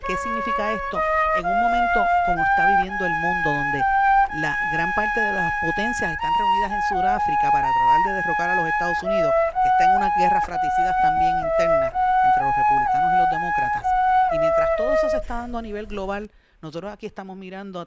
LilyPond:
\new Staff \with { instrumentName = "flute" } { \time 4/4 \tempo 4 = 126 cis''2 dis''4 f''4~ | f''4 g''4 gis''2 | g''4 gis''2.~ | gis''4 ais''4 gis''8 fis''8 gis''4 |
ais''4 gis''2 e''4 | fis''4 gis''4 fis''2 | e''4 fis''4 gis''4 fis''4 | gis''4 fis''4 e''4 dis''4 | }